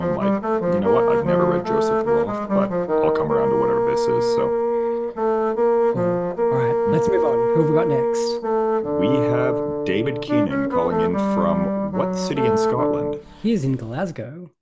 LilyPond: \new Staff \with { instrumentName = "bassoon" } { \time 4/4 \tempo 4 = 146 f8 g8 a8 f8 ais4 f4 | a4 ais8 gis8 g8 f8 dis4 | ais1~ | ais8 a4 ais4 f4 ais8~ |
ais1~ | ais8 a4 d2~ d8~ | d4 d'8 cis'8 b8 a8 g4~ | g4 fis4 a4 d4 | }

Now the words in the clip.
I'm like, you know what? I've never read Joseph Roth, but I'll come around to whatever this is. So cool. All right, mm. let's move on. Who have we got next? We have David Keenan calling in from what city in Scotland? He is in Glasgow.